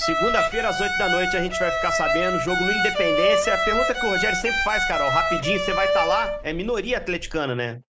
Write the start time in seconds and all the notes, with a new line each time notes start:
0.00 E5
0.51 F#5
1.50 E5
2.47 F#5
2.95 D5
3.44 E5
3.94 F#5
4.44 G5
4.68 F#5
4.92 E5
5.43 D5